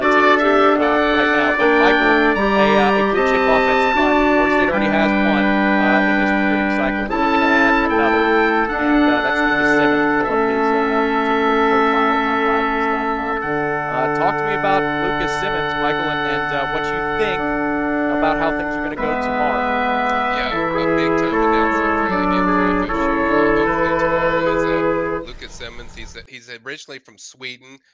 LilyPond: <<
  \new Staff \with { instrumentName = "oboe" } { \time 4/4 \tempo 4 = 76 d''8 e''8 fis''4 g''4 ais''4 | a''2 g''2~ | g''4 a''4 g''4 fis''4~ | fis''4 e''2.~ |
e''4 fis''2.~ | fis''1 | e''2. cis''4 | d''4 cis''4 b'2 | }
  \new Staff \with { instrumentName = "trumpet" } { \time 4/4 a'4 d''2. | dis''4 d''4 b'2~ | b'4 a'2.~ | a'1~ |
a'1~ | a'1 | b'2 a'16 gis'8. a'4~ | a'8 gis'8 a'2 gis'4 | }
  \new Staff \with { instrumentName = "clarinet" } { \time 4/4 fis'8 g'8 a'4 d'4 g'4~ | g'4 fis'4 d'2~ | d'4 e'2 d'4~ | d'4 cis'2.~ |
cis'4 d'2.~ | d'1 | b2 e'2 | d'4 e'2. | }
  \new Staff \with { instrumentName = "bassoon" } { \time 4/4 d'2 ais8 a8 g4 | c'4 d'4 g2~ | g4 cis'4 a4 d'4 | d4 a2.~ |
a4 d2.~ | d2 d'2 | gis2 e4 a8 gis8 | fis4 cis8 d8 e2 | }
>>